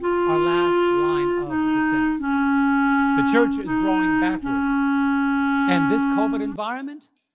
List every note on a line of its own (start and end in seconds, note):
0.00 1.46 F4
1.46 2.19 D#4
2.19 3.64 C#4
3.64 4.37 D#4
4.42 6.56 C#4